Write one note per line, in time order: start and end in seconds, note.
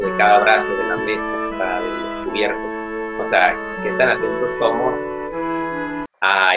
0.00 0.36 F#3
0.00 0.75 F#4
0.00 1.50 A4
0.00 1.16 C#5
0.36 0.74 G#3
0.75 1.50 A3
0.75 3.79 E4
1.16 1.50 D5
1.50 2.25 G#3
1.50 2.26 B4
1.50 2.26 E5
2.25 3.39 A3
2.25 5.30 A4
2.25 4.54 C#5
3.42 3.75 G#3
3.75 4.13 F#3
3.84 5.30 F#4
4.18 4.56 E3
4.54 5.31 D3
4.54 6.06 B4
5.30 6.06 E3
5.30 5.68 E4
5.30 6.06 G#4
5.69 6.06 D4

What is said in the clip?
de cada brazo, de la mesa, de los cubiertos. O sea, qué tan atentos somos a